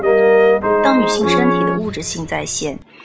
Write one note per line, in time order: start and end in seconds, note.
0.00 0.59 G3
0.00 0.61 A#3
0.00 0.63 A#4
0.00 0.61 D#5
0.61 1.22 G#3
0.61 1.20 D#4
0.61 1.80 G#4
0.61 1.20 C5
1.21 1.82 F3
1.21 1.80 C#4
1.21 1.82 C#5